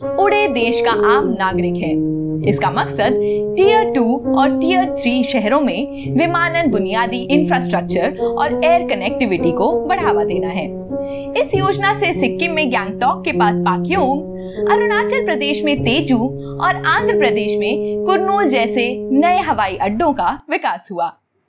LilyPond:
\new Staff \with { instrumentName = "tuba" } { \time 4/4 \tempo 4 = 99 cis'4 ais8 gis8 fis8 f8 dis4 | cis4 gis4 ais4 c'4 | cis'2 cis4 fis4 | f4 fis8 ais8 b4 cis'8 b8 |
ais8 gis8 fis4 cis'4 cis4 | fis2 f4 fis4 | gis2 cis2 | gis1 | }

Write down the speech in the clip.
उड़े देश का आम नागरिक है। इसका मकसद टीयर टू और टीयर थ्री शहरों में विमानन बुनियादी इंफ्रास्ट्रक्चर और एयर कनेक्टिविटी को बढ़ावा देना है। इस योजना से सिक्किम में गैंगटॉक के पास पाक्योंग अरुणाचल प्रदेश में तेजू और आंध्र प्रदेश में कुर्नूल जैसे नए हवाई अड्डों का विकास हुआ।